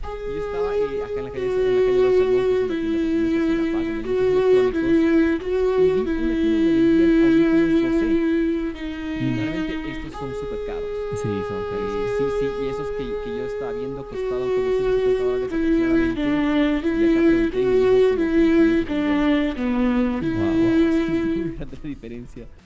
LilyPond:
\new Staff \with { instrumentName = "viola" } { \time 4/4 \tempo 4 = 89 gis'2 fis'2 | e'2 fis'4 e'4 | fis'4 e'2.~ | e'4 dis'2 gis'4~ |
gis'1~ | gis'4 fis'2 e'4 | d'4 e'4 fis'4 e'4 | d'4 b4 e'2 | }